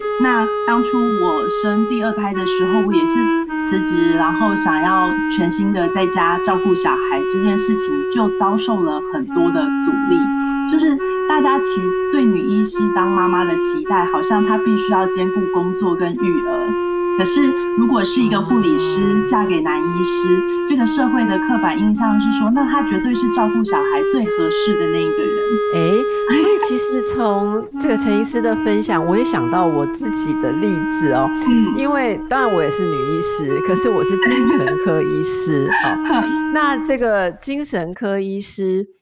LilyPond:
\new Staff \with { instrumentName = "clarinet" } { \time 4/4 \tempo 4 = 52 gis'2 fis'8 e'8 dis'4~ | dis'4 fis'2. | cis'4. fis'4. f'4 | fis'2 f'2 |
fis'4 f'4 dis'4 cis'8 dis'8 | f'8 g'8 gis'2. | cis'8 dis'8 e'4 dis'2 | gis'4 fis'2 dis'4 | }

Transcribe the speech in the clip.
那当初我生第二胎的时候，我也是。辞职，然后想要全心的在家照顾小孩这件事情，就遭受了很多的阻力。就是大家期对女医师当妈妈的期待，好像她必须要兼顾工作跟育儿。可是，如果是一个护理师嫁给男医师，这个社会的刻板印象是说，那他绝对是照顾小孩最合适的那一个人。哎，所以其实从这个陈医师的分享，我也想到我自己的例子哦。嗯，因为当然我也是女医师，可是我是精神科医师哦。那这个精神科医师